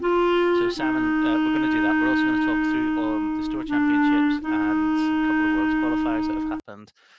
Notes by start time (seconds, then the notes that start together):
0.00 F4
0.76 D#4
3.67 D4
4.41 D#4